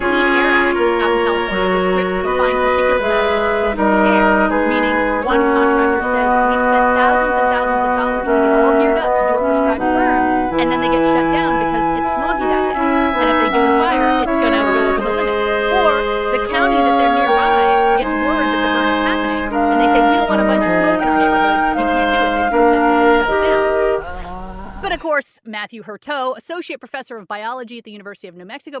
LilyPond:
<<
  \new Staff \with { instrumentName = "flute" } { \time 4/4 \tempo 4 = 80 cis''2. dis''4 | e''4 dis''4 b'4 cis''4 | dis''2. e''4 | dis''8 e''8 fis''4 gis''2~ |
gis''2 fis''4 e''8 dis''8~ | dis''2 f''4 g''4 | gis''2 f''4 dis''4 | g''4 f''2 dis''4 | }
  \new Staff \with { instrumentName = "oboe" } { \time 4/4 gis'4 ais'2 b'4~ | b'4 ais'4 gis'4 fis'4~ | fis'1~ | fis'4 b'2.~ |
b'4 e''4. dis''8 cis''4 | c''2 cis''2 | c''2 ais'4. gis'8 | ais'4 c''4 ais'2 | }
  \new Staff \with { instrumentName = "clarinet" } { \time 4/4 f'2 fis'2 | gis'4 dis'2 cis'4 | b2. cis'4 | b8 cis'8 dis'4 e'2~ |
e'8 fis'8 e'8 dis'8 cis'8 dis'8 e'8 fis'8 | gis'2. ais'4 | dis'2 d'4 dis'4~ | dis'2 d'4 g'4 | }
  \new Staff \with { instrumentName = "bassoon" } { \time 4/4 cis'4 ais4 fis4 b4 | gis4 g4 gis4 ais4 | b2. ais4 | b4 b,4 e2 |
e'8 dis'8 cis'8 b8 ais8 c'8 cis'4 | gis2 cis'4 ais4 | gis2. g8 f8 | dis4 gis4 ais4 dis4 | }
>>